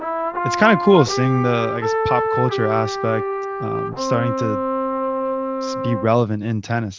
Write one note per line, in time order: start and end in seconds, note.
0.00 0.34 E4
0.34 1.06 F4
1.08 1.80 G4
1.80 2.49 A4
2.49 3.92 G4
3.95 6.07 C4